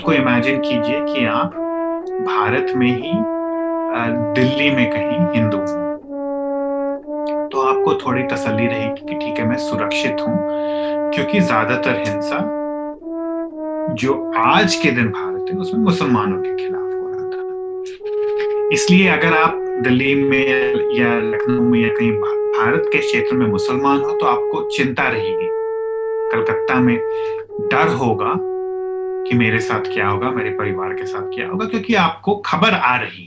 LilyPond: \new Staff \with { instrumentName = "horn" } { \time 4/4 \tempo 4 = 60 d'4. e'8 fis'4 e'4 | d'2 cis'4 d'8 g'8 | cis'4 d'2.~ | d'4 e'8 dis'8 e'4 fis'4~ |
fis'2 gis'4 a'8 fis'8 | gis'1~ | gis'4 a'2~ a'8 gis'8 | fis'1 | }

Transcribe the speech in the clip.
को इमेजिन कीजिए कि आप भारत में ही दिल्ली में कहीं हिंदू हूँ। तो आपको थोड़ी तसल्ली रहेगी कि ठीक है, मैं सुरक्षित हूँ, क्योंकि ज़्यादातर हिंसा जो आज के दिन भारत है, उसमें मुसलमानों के खिलाफ हो रहा था। इसलिए अगर आप दिल्ली में या लखनऊ में या कहीं भारत के क्षेत्र में मुसलमान हो तो आपको चिंता रहेगी। कलकत्ता में डर होगा कि मेरे साथ क्या होगा, मेरे परिवार के साथ क्या होगा, क्योंकि आपको खबर आ रही